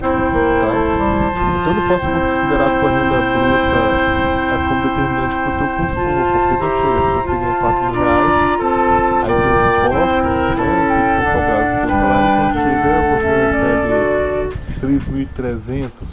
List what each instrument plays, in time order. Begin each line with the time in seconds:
0.00 bassoon C4, clarinet E4, oboe C5, flute G5
0.32 bassoon A#3
0.67 bassoon A3, flute A5
0.97 bassoon G3
1.32 bassoon F3, clarinet F4
1.98 bassoon C4, clarinet E4, flute G5
5.95 clarinet F4, bassoon F4, flute A5
6.58 bassoon E4, clarinet G4, flute A#5
7.23 clarinet F4, bassoon F4, flute A5
7.92 bassoon D4, oboe D5, flute A#5
8.58 bassoon C4, oboe A4, flute A5
9.26 bassoon A#3, oboe D5, flute G5
9.90 bassoon C4, clarinet E4, oboe C5
10.23 oboe A#4
10.57 bassoon C#4, oboe A4, flute A5
10.89 flute G5
11.20 clarinet D4, bassoon D4, flute F#5
11.87 bassoon G3, oboe B4, flute G5
12.52 bassoon A3, oboe A4, flute F#5
13.21 clarinet C#4, flute E5
13.52 flute D5
13.84 bassoon D3, clarinet F#4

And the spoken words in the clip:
Tá? Então eu não posso considerar a tua renda bruta é, como determinante para o teu consumo, porque não chega. Se você ganha 4 mil reais, aí tem os impostos né, que são cobrados no teu salário, e quando chega você recebe 3.300,